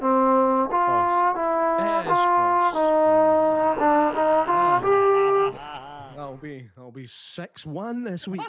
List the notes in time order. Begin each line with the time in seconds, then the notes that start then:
0.00 C4
0.71 F4
1.35 E4
2.08 F4
2.73 D#4
3.79 D4
4.14 D#4
4.47 F4
4.82 G4